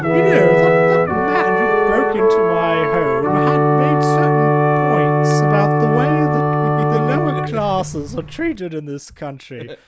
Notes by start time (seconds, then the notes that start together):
0.00 E3 B3 G#4 E5
1.06 F#3 F#4 D5
1.12 A4
1.66 G#3
2.17 A3 E4 C#5
3.23 D3 F#4 D5